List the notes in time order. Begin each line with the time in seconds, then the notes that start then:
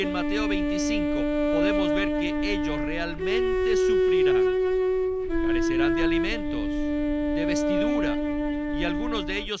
0.01 D4
3.19 F#4
5.28 E4
6.29 D4